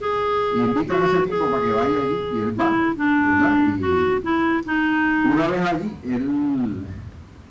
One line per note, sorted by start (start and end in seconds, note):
0.00 0.85 G#4
0.86 1.28 F#4
1.28 2.54 G#4
2.55 2.96 E4
2.96 3.79 D4
3.79 4.21 F#4
4.22 4.64 E4
4.64 5.48 D#4